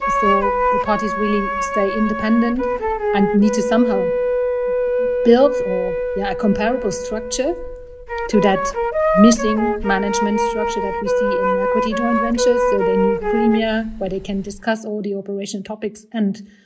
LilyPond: \new Staff \with { instrumentName = "flute" } { \time 4/4 \tempo 4 = 141 cis''4 b'4 cis''2~ | cis''2 b'8 a'8 gis'4 | b'1~ | b'1~ |
b'2. ais'8 b'8 | cis''8 ais'8 dis''4 cis''8 gis'8 ais'4~ | ais'2 b'2 | cis''4 b'4 ais'4 gis'4 | }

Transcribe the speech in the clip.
So the parties really stay independent and need to somehow build or yeah a comparable structure to that missing management structure that we see in equity joint ventures. So they need Gremia where they can discuss all the operational topics and